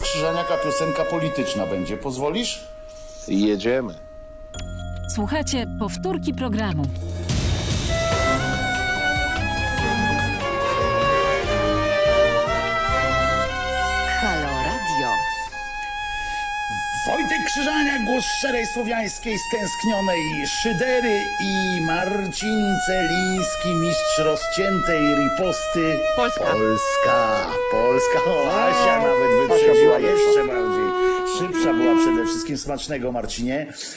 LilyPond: \new Staff \with { instrumentName = "violin" } { \time 4/4 \tempo 4 = 59 cis''2 dis''2~ | dis''2.~ dis''8. e''16~ | e''16 fis''4 gis''4 cis''4 d''8.~ | d''16 e''4 fis''4 a''4 gis''8.~ |
gis''2. ais''4 | gis''2 fis''4 dis''4 | e''4 dis''4 cis''4 b'4 | cis''8 b'8 a'8 gis'8 fis'4 e'4 | }